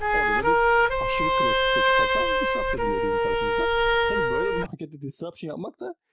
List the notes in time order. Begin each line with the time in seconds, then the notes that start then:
0.00 G#4
0.43 A#4
0.89 C5
2.78 A#4